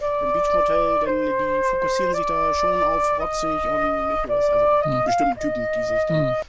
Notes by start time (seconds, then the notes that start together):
0.00 D5
1.06 C5
2.13 D5
3.19 D#5
4.28 D5
4.81 D#5
5.06 F5
5.36 D#5